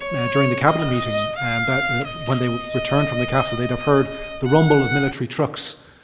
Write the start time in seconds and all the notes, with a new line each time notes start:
0.00 C#5
0.67 D#5
1.35 F5
2.04 D#5
4.45 F#5